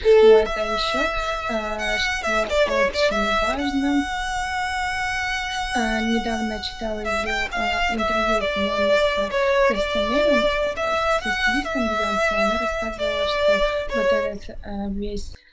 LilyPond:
\new Staff \with { instrumentName = "violin" } { \time 4/4 \tempo 4 = 134 a'4 e''2. | fis''4 e''8 d''8 cis''8 d''8 e''4 | fis''1~ | fis''2.~ fis''8. e''16~ |
e''16 g''8 f''4 e''4 d''4~ d''16~ | d''8. cis''4 d''2~ d''16 | e''4 fis''4 e''2~ | e''4 d''2 cis''4 | }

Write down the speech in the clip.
Вот, а еще, э, что очень важно, недавно читала ее а, интервью, по-моему, с костюмером, а, со стилистом Бейонсе, и она рассказывала, что вот этот весь